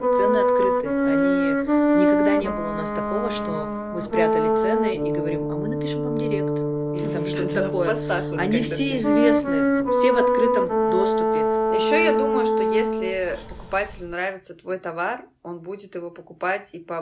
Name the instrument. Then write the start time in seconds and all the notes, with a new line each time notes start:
bassoon
0.00 B3
0.83 C#4
1.66 D4
2.43 G#3
4.11 A3
4.93 D3
9.02 D4
9.42 C#4
9.84 B3
10.67 A3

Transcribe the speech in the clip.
Цены открыты. Они никогда не было у нас такого, что мы спрятали цены и говорим, а мы напишем вам директ. Или там что-то Да, такое. вот Они все пишут. известны, все в открытом доступе. Еще я думаю, что если покупателю нравится твой товар, он будет его покупать и по